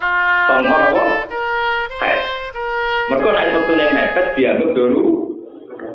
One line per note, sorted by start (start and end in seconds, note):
0.00 0.63 F4
0.63 0.93 G4
0.93 1.25 A4
1.29 1.89 A#4
1.89 2.52 C5
2.54 3.17 A#4
3.18 4.42 G#4